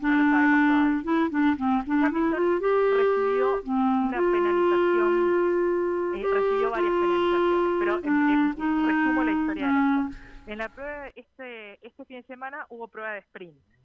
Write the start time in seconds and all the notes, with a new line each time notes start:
0.00 D4
1.03 E4
1.30 D4
1.56 C4
1.86 D4
2.11 E4
2.34 F4
2.60 G4
3.63 C4
4.14 F4
6.20 G4
6.75 F4
8.02 D4
8.57 D#4
9.57 C#4